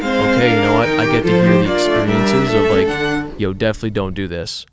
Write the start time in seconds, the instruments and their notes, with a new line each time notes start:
0.00 cello G#3, viola C4, violin C5 F5
0.40 cello A#3, viola D4, violin A#4
0.81 cello D#3, viola D#4, violin G5
1.03 viola G4
1.22 cello F3, viola F4, violin A4 C5
1.42 viola D#4, violin G4
1.65 cello A#3, viola D4, violin F4 D5
1.85 cello A3
2.05 cello G3, violin A#4 E5
2.47 cello A3, violin A4
2.68 viola C#4
2.85 cello D3, viola D4, violin F#5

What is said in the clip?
okay, you know what? I get to hear the experiences of like, yo, definitely don't do this.